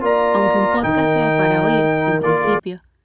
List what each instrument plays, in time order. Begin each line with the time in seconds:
0.00 tuba A#3, trombone F4, horn D5, trumpet A#5
0.81 tuba D#3, trombone D#4, horn A#4, trumpet G5
2.22 tuba A#3, trombone F4, trumpet D5
2.40 horn G#4